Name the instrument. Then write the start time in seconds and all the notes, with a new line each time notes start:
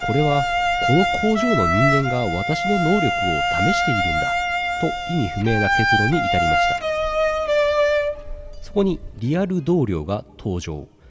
violin
0.00 F5
1.35 E5
2.02 F5
5.45 G5
6.12 F5
6.81 D#5
7.47 D5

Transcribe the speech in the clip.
これはこの工場の人間が私の能力を試しているんだと意味不明な結論に至りました。そこにリアル同僚が登場。